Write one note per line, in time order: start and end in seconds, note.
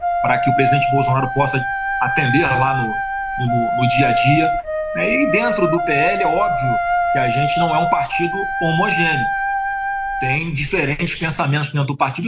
0.00 1.15 F5
1.16 3.46 G5
3.46 4.62 F5
4.63 5.76 D#5
5.76 8.07 F5
8.09 10.40 G5